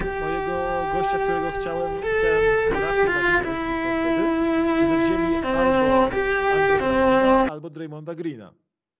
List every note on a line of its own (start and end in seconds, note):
0.00 2.02 G4
2.02 2.71 A4
2.74 3.07 G4
3.07 3.41 F4
3.43 5.43 E4
5.43 6.11 C4
6.12 6.79 G4
6.79 7.47 C4